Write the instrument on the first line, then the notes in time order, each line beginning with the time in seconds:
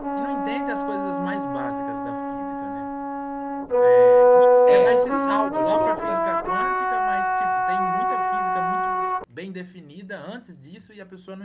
trombone
0.00 C#4
3.69 B3
5.07 C#4
5.51 D#4
5.98 E4
6.44 F#4